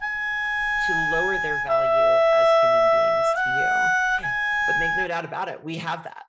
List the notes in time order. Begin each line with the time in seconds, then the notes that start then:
0.00 G#5
1.67 E5
3.35 F#5
4.21 G#5